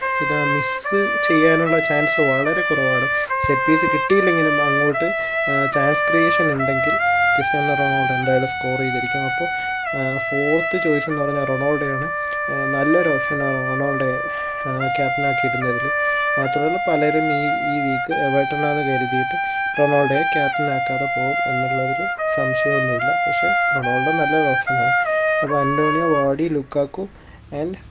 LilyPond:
\new Staff \with { instrumentName = "trumpet" } { \time 4/4 \tempo 4 = 73 c''4 d''4 e''4 d''4 | c''4 d''4 e''4 d''4 | e''8 f''8 g''4 fis''2 | e''4. d''2~ d''8~ |
d''2 f''4 d''4 | f''2 g''2 | gis''8 g''8 f''2 dis''4 | f''4 g''4 f''8 dis''8 cis''4 | }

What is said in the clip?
ഇതാ മിസ്സ് ചെയ്യാനുള്ള ചാൻസ് വളരെ കുറവാണ്. സെറ്റ് പീസ് കിട്ടിയില്ലെങ്കിലും അങ്ങോട്ട് ചാൻസ് ക്രിയേഷൻ ഉണ്ടെങ്കിൽ ക്രിസ്ത്യാനോ റൊണാൾഡോ എന്തായാലും സ്കോർ ചെയ്തിരിക്കും. അപ്പോൾ ഫോർത്ത് ചോയ്സ് എന്ന് പറഞ്ഞാൽ റൊണാൾഡോയാണ് നല്ലൊരു ഓപ്ഷനാണ് റൊണാൾഡോയെ ക്യാപ്റ്റനാക്കി ഇടുന്നതിൽ മാത്രമല്ല പലരും ഈ ഈ വീക്ക് എവേർട്ടനാന്ന് കരുതിയിട്ട് റൊണാൾഡോയെ ക്യാപ്റ്റനാക്കാതെ പോകും എന്നുള്ളതിൽ സംശയമൊന്നുമില്ല. പക്ഷേ റൊണാൾഡോ നല്ലൊരു ഓപ്ഷനാണ് അപ്പോൾ Antonio Vardy Lukaku and